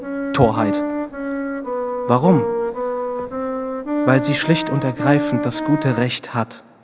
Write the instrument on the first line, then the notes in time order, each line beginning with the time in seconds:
bassoon
0.00 C#4
0.53 D4
1.11 C#4
1.63 B3
2.22 A#3
2.73 B3
3.30 C4
3.84 D4
4.41 D#4
4.96 D4
5.52 D#4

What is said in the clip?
Torheit. Warum? Weil sie schlicht und ergreifend das gute Recht hat,